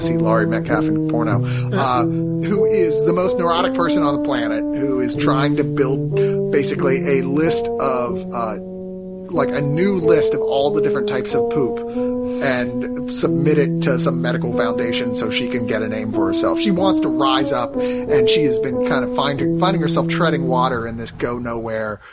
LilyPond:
\new Staff \with { instrumentName = "tuba" } { \time 4/4 \tempo 4 = 93 e4 dis4 b,4 e4 | a4 b8 c'8 d'2 | d4. g4 f4 ais8~ | ais8 fis2 b4 a8~ |
a8 gis4 ais4 b4.~ | b8 e2 b4.~ | b4 e'4 dis'4 cis'8 b8 | a4 b4 e2 | }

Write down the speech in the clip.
see Laurie Metcalf in porno. Uh, who is the most neurotic person on the planet? Who is trying to build basically a list of uh, like a new list of all the different types of poop and submit it to some medical foundation so she can get a name for herself. She wants to rise up and she has been kind of find, finding herself treading water in this go nowhere